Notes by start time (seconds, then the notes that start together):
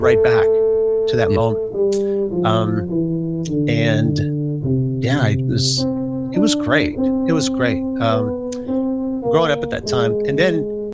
0.00 A3
1.73 G3
2.31 F3
2.89 E3
3.47 D3
4.63 C3
5.77 C4
6.34 D4
6.96 C4
8.09 B3
8.67 C4
9.22 A#3
9.84 G#3